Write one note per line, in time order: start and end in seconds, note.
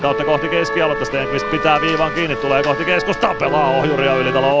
0.00 1.14 A3
0.00 4.53 E4
0.00 1.11 A4
0.00 1.13 C#5
1.11 2.27 G#3
1.11 2.24 B4
1.11 2.27 D5
2.27 3.41 A3
2.27 3.42 A4
2.27 3.40 C#5
3.41 4.53 E3
3.41 4.53 G4
3.41 3.96 B4
3.96 4.53 C#5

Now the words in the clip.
kautta kohti keskialuetta. Stenqvist pitää viivan kiinni, tulee kohti keskustaa, pelaa ohjuria ylitalo